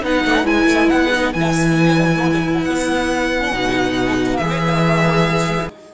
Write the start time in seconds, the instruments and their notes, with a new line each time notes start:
0.00 cello B3, viola D#4, violin B4 F#5
0.24 cello A3
0.44 cello G#3, viola E4, violin G#5
0.66 cello A3
0.89 cello B3, violin F#5
1.12 viola D#4
1.32 cello E3, viola E4, violin G#5
2.63 cello B3, violin F#5
3.51 cello B2, viola D#4
4.36 cello E3, viola G#4, violin E5